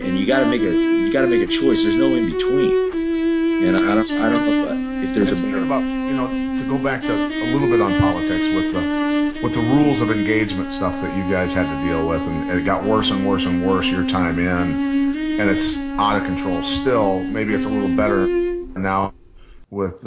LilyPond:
\new Staff \with { instrumentName = "viola" } { \time 4/4 \tempo 4 = 103 c'8 d'8 e'4 f'8 e'4. | fis'4 e'2 d'4 | c'1 | d'8 dis'8 f'8 d'8 dis'4 d'4 |
dis'2 cis'2~ | cis'2 c'2~ | c'4 cis'4 dis'4 cis'4~ | cis'2 c'4 f'4 | }